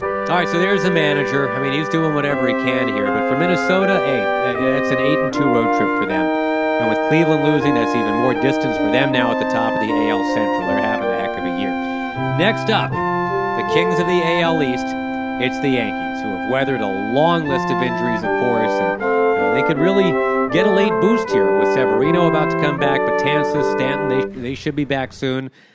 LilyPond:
<<
  \new Staff \with { instrumentName = "trumpet" } { \time 4/4 \tempo 4 = 79 d''2. e''4 | f''4 g''4 dis''4 f''4 | g''2 gis''4 g''4 | a''4 ais''4 a''8 g''4.~ |
g''4 a''2 g''4~ | g''2. a''4 | g''4 f''4 e''4 d''8 c''8 | b'4 c''4 d''4 b'4 | }
  \new Staff \with { instrumentName = "horn" } { \time 4/4 b'2. c''4~ | c''4 d''4 c''4 ais'4~ | ais'1 | c''4 ais'8 c''8 d''4 c''4~ |
c''1~ | c''1~ | c''8 b'8 a'4 g'4 a'4 | g'2 a'4. g'8 | }
  \new Staff \with { instrumentName = "trombone" } { \time 4/4 g'1 | gis'4 g'2 f'4 | dis'2 f'4 dis'4~ | dis'4 f'2. |
e'4 f'2 e'4~ | e'2. f'8 e'8 | d'4 c'8 d'8 e'8 c'8 a4 | d'4 e'4 d'2 | }
  \new Staff \with { instrumentName = "tuba" } { \time 4/4 g2. c'4~ | c'4 b4 c'4 d'4 | dis'2 d'4 dis'8 d'8 | c'4 d'4 c'8 ais8 c'4 |
c4 f8 g8 a8 f8 c'4~ | c'2. f4 | g4 a8 b8 c'4 fis4 | g4 e4 fis4 g4 | }
>>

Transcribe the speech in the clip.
All right, so there's the manager. I mean, he's doing whatever he can here. But for Minnesota, hey, it's an eight and two road trip for them. And with Cleveland losing, that's even more distance for them now at the top of the AL Central. They're having a heck of a year. Next up, the Kings of the AL East. It's the Yankees, who have weathered a long list of injuries, of course, and uh, they could really get a late boost here with Severino about to come back, Betances, Stanton, they, they should be back soon.